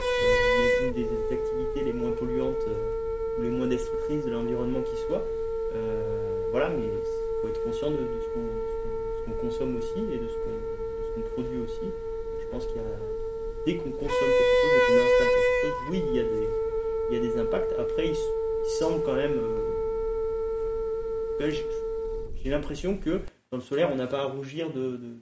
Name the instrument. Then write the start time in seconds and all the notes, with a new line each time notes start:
viola
0.00 B4
0.90 A4
14.09 B4
15.90 A4